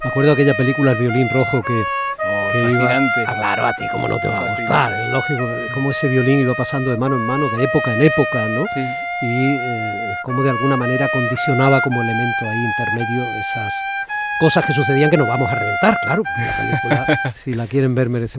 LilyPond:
\new Staff \with { instrumentName = "trumpet" } { \time 4/4 \tempo 4 = 111 dis''2 f''4 cis''4 | dis''4 f''4 fis''4 f''4~ | f''4 fis''4 dis''2~ | dis''4 cis''4 dis''2 |
f''2. cis''4 | dis''4 f''4 g''4 gis''4 | g''2 gis''4 g''4 | f''2 g''2 | }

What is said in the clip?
Me acuerdo de aquella película El violín rojo que, Oh, que fascinante. iba... Ah, claro, a ti, ¿cómo no te va a Fascinante. gustar? Es lógico, que- cómo ese violín iba pasando de mano en mano, de época en época, ¿no? Sí. Y eh, cómo de alguna manera condicionaba como elemento ahí intermedio esas cosas que sucedían que no vamos a reventar, claro, porque la película, si la quieren ver, merece